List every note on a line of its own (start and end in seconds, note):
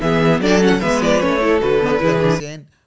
0.00 0.39 E3
0.00 0.42 B3
0.00 0.42 G#4
0.00 0.40 E5
0.39 0.79 F#3
0.39 0.60 D4
0.39 0.81 A4
0.39 0.61 D5
0.60 0.80 C#4
0.60 0.80 F#5
0.80 1.22 G#3
0.80 1.19 B3
0.80 1.41 B4
0.80 1.00 E5
1.02 1.20 D5
1.19 1.62 A3
1.19 1.39 C#4
1.19 1.60 C#5
1.40 1.60 E4
1.40 2.01 A4
1.60 2.02 D3
1.60 1.80 F#4
1.60 2.40 B4
1.81 1.99 B3
1.99 2.40 E3
1.99 2.19 E4
1.99 2.40 G#4
2.20 2.40 D4